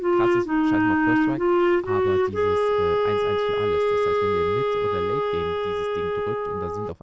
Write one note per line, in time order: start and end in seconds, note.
0.00 0.44 F4
0.44 1.36 D#4
1.36 1.82 F4
1.83 2.29 F#4
2.32 6.92 G#4